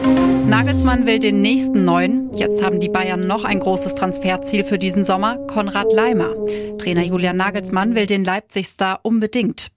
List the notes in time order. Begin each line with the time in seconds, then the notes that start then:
0.00 C4
2.32 G#3
3.49 C#4
5.80 A3
6.36 G#3
6.94 F#3